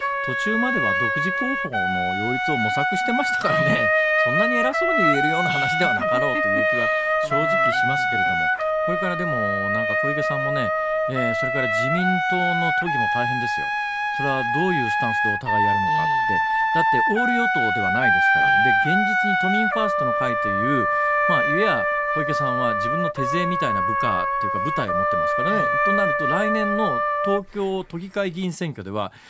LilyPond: \new Staff \with { instrumentName = "trumpet" } { \time 4/4 \tempo 4 = 70 cis''2 fis''2 | dis''4. e''8 fis''4 dis''4~ | dis''8 e''8 fis''4 dis''2~ | dis''4 e''4 fis''4 gis''4~ |
gis''2 a''2 | fis''4 g''4 fis''4 d''4~ | d''2. cis''4~ | cis''4 d''2. | }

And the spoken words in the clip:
途中までは独自候補の擁立を模索してましたからね。そんなに偉そうに言えるような話ではなかろうという気は正直しますけれども。これからでもなんか小池さんもね、えー、それから自民党の都議も大変ですよ。それはどういうスタンスでお互いやるのかって、えー、だってオール与党ではないですから、えー、で現実に都民ファーストの会という、まあ、いや小池さんは自分の手勢みたいな部下っていうか部隊を持ってますからね、はい、となると来年の東京都議会議員選挙では